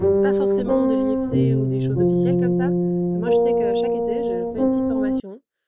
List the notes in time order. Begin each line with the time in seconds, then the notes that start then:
0.00 G3
0.67 C4
1.32 C3
1.95 F3
3.25 A#3
4.57 C4